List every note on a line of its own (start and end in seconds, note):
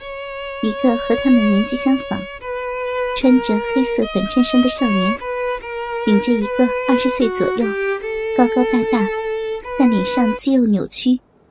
0.00 2.40 C#5
2.40 3.20 B4
3.21 4.01 A#4
4.01 4.77 D#5
4.77 5.17 C#5
5.20 5.60 B4
5.61 6.41 A#4
6.41 7.20 B4
7.20 7.60 F#4
7.60 8.00 G4
8.01 9.61 A4
9.63 10.39 B4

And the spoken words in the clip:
一个和他们年纪相仿。穿着黑色短衬衫的少年，领着一个二十岁左右、高高大大，但脸上肌肉扭曲、